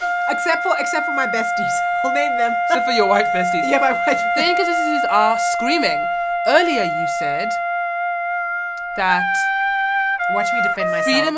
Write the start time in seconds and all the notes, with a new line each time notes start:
0.00 F5
9.06 G5
10.19 F5
10.78 D#5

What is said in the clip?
except for except for my besties. I'll name them. Except for your white besties. yeah, my white. The inconsistencies are screaming. Earlier, you said that Watch me defend myself. freedom